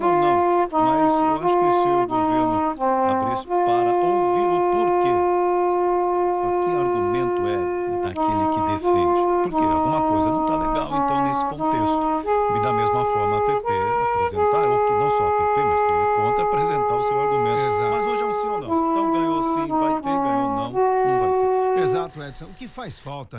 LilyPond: \new Staff \with { instrumentName = "saxophone" } { \time 4/4 \tempo 4 = 87 f'4 dis'4 f'4 dis'4 | c'4 f'2.~ | f'2.~ f'8. dis'16~ | dis'8. f'4 dis'2 cis'16~ |
cis'8. dis'4 gis'2 ais'16~ | ais'8. gis'2.~ gis'16~ | gis'2. e'4~ | e'8 dis'8 cis'4 fis'2 | }